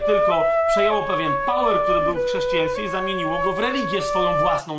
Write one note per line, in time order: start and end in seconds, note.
0.00 0.31 D5
0.31 0.90 E5
0.90 1.50 C#5
1.50 2.12 D5
2.14 2.74 B4
2.74 3.97 C#5
3.97 4.59 D5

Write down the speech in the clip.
tylko przejęło pewien power, który był w chrześcijaństwie i zamieniło go w religię swoją własną